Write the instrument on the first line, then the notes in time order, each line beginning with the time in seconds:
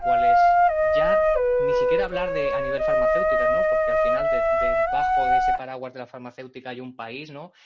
flute
0.00 F5
0.68 D#5
1.35 B4
2.10 C#5
2.77 D#5
4.17 E5
4.86 F#5